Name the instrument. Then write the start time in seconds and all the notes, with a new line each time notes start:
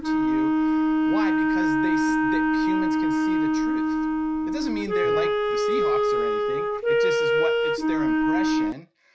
clarinet
0.00 D#4
4.87 G#4
6.82 A#4
7.78 D#4